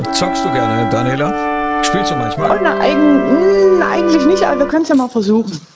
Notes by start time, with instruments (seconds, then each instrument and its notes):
0.00 bassoon C#4, clarinet E4, oboe E5, flute G5
1.16 bassoon D4, clarinet A4, oboe D5, flute F#5
2.35 bassoon G3, clarinet G4, oboe C5, flute E5
3.52 oboe B4, flute D5
4.13 clarinet F4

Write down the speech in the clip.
Zockst du gerne, Daniela? Spielst du Oh, manchmal? na, eig mh, eigentlich nicht, aber wir können es ja mal versuchen.